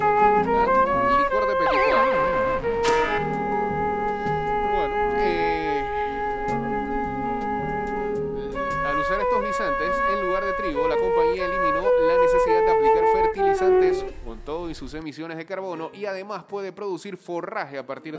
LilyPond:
\new Staff \with { instrumentName = "flute" } { \time 4/4 \tempo 4 = 137 gis'4 ais'8 c''8 cis''4 c''4~ | c''2 ais'4 gis'4~ | gis'1~ | gis'1~ |
gis'2.~ gis'8 cis''8~ | cis''4 b'8 cis''2~ cis''8~ | cis''8 b'8 ais'4 cis''4 b'4~ | b'8 a'2 g'8 fis'4 | }